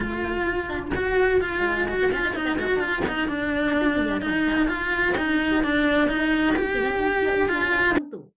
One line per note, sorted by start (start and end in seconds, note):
0.00 0.91 F4
0.95 1.40 F#4
1.40 1.87 F4
1.88 2.11 F#4
2.11 2.35 F4
2.35 2.58 D#4
2.59 2.79 F#4
2.79 3.03 F4
3.07 3.28 D#4
3.28 4.21 D4
4.21 4.68 D#4
4.68 5.15 F4
5.17 5.63 D#4
5.63 6.08 D4
6.08 6.55 D#4
6.56 7.49 G4
7.49 7.95 F4